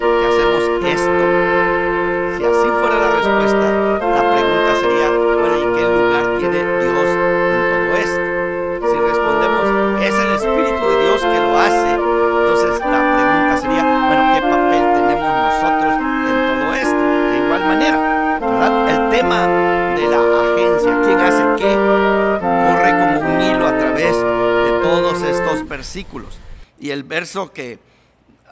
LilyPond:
<<
  \new Staff \with { instrumentName = "flute" } { \time 4/4 \tempo 4 = 75 d''4 c''2 d''4 | dis''4 f''8 dis''8 d''2 | c''2. d''4~ | d''4 e''4 f''4 d''4 |
g''4 gis''8 g''8 f''4 g''4 | gis''2 g''4 f''4~ | f''4 d''4 ais'8 c''8 d''8 dis''8 | f''4 dis''4 d''4 c''4 | }
  \new Staff \with { instrumentName = "oboe" } { \time 4/4 ais'4 a'2 ais'4~ | ais'4 c''4. ais'16 a'16 ais'4 | a'2. ais'4~ | ais'8 d''8 c''2 ais'4 |
d''4 c''4. ais'4. | c''4 ais'2 c''4 | a'4 ais'4 f'4 ais'4 | a'4 g'8 a'8 ais'4. a'8 | }
  \new Staff \with { instrumentName = "clarinet" } { \time 4/4 f'1 | g'4 f'2.~ | f'1 | g'8 ais'8 a'8 g'8 f'2 |
d'4 dis'4 f'4 dis'4~ | dis'4 f'4 dis'4 c'4 | f'2 d'4 g'4 | c'8 d'8 dis'4 f'4.~ f'16 dis'16 | }
  \new Staff \with { instrumentName = "bassoon" } { \time 4/4 ais4 f2 ais8 a8 | g4 a4 ais4 ais,4 | f2. ais8 a8 | g4 c'8 ais8 a4 ais4 |
b4 c'4 d'4 dis'4 | c'4 d'4 dis'4 a4 | f4 ais4. a8 g4 | f4 c4 ais,4 f4 | }
>>